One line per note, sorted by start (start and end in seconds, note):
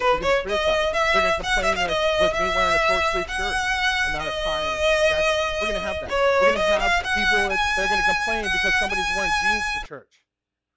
0.00 0.21 B4
0.22 0.45 C#5
0.48 0.93 D#5
0.93 1.40 E5
1.43 1.63 F#5
1.63 1.74 E5
1.75 1.87 F5
1.87 2.33 D#5
2.33 3.27 E5
3.28 4.19 F#5
4.19 6.06 D#5
6.09 6.55 C#5
6.55 6.79 D#5
6.79 7.02 F5
7.04 7.49 F#5
7.49 8.43 G#5
8.43 8.89 F#5
8.89 9.83 G#5